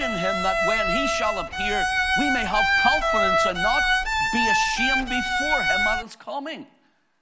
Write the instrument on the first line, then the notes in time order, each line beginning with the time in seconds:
violin
0.00 E5
1.51 F#5
2.52 G5
3.01 E5
3.55 F#5
4.05 A5
4.76 G5
5.07 F#5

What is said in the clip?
in him that when he shall appear, we may have confidence and not be ashamed before him at his coming.